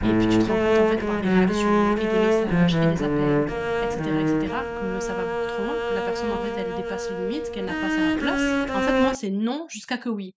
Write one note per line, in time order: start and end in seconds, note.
0.01 0.47 A2
0.47 0.97 A3
1.01 1.24 G#3
1.24 1.47 F#3
1.47 1.97 G#3
1.97 2.46 A3
2.50 2.71 F3
2.71 2.96 E3
2.98 3.48 D3
3.48 3.97 A#3
3.97 4.46 D#3
4.46 7.67 A#3
7.67 8.17 D#4
8.20 8.68 C#4
8.68 9.15 C4